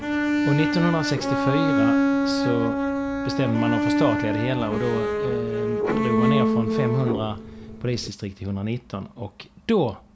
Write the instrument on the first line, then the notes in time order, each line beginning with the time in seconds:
double bass
0.00 D4
1.18 C#4
3.53 D4
4.71 G#3
5.90 A3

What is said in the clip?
Och 1964 så bestämde man att förstatliga det hela och då eh, drog man ner från 500 polisdistrikt till 119 och då